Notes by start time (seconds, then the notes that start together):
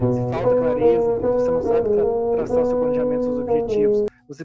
0.00 B2
0.43 B3
0.80 A#3
1.22 B3
1.65 A#3
1.83 G#3
2.02 A#3
2.49 B3
3.47 A#3
3.67 G#3